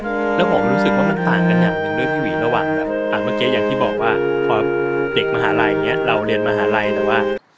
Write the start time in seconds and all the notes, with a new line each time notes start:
0.00 G#3 D4 A#4 F5
0.60 G3
1.14 F3 D#4 G5
1.71 D#3
2.85 G#3 C5
3.41 G#4
3.98 C#3 F4 A#4
5.09 D#3 D#4 G4
6.24 G#3 G#4 C5
6.83 G4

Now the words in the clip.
แล้วผมรู้สึกว่ามันต่างกันอย่างหนึ่งด้วยพี่หวีระหว่างแบบอ่าเมื่อกี้อย่างที่บอกว่าพอเด็กมหาลัยเงี้ยเราเรียนมหาลัยแต่ว่า